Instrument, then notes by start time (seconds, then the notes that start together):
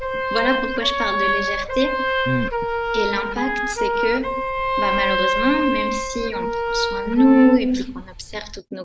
oboe
0.00 C5
0.80 C#5
1.68 C5
2.51 A#4
3.35 G#4
3.76 A#4
4.22 C5
6.32 A#4
7.16 A4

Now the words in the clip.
voilà pourquoi je parle de légèreté. Mmh. Et l'impact, c'est que bah, malheureusement, même si on prend soin de nous et puis qu'on observe toutes nos